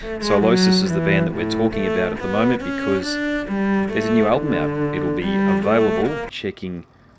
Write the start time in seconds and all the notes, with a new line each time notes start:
0.02 A3
0.21 G#3
0.41 F#3
0.89 E3
1.32 A2
1.71 A3
2.20 B3
2.60 C#4
3.02 D4
3.48 G3
3.88 A3
4.34 D3
5.23 G3
5.62 A3
6.06 A#3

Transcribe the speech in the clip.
Sylosis is the band that we're talking about at the moment because there's a new album out. It'll be available, checking